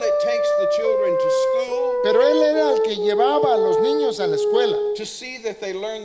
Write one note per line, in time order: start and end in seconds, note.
0.00 0.83 D5
0.83 1.67 C5
1.67 2.51 B4
2.52 2.94 A4
2.94 3.33 G#4
3.33 4.16 A4
4.16 5.00 G#4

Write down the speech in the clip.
that takes the children to school pero él era el que llevaba a los niños a la escuela to see that they learn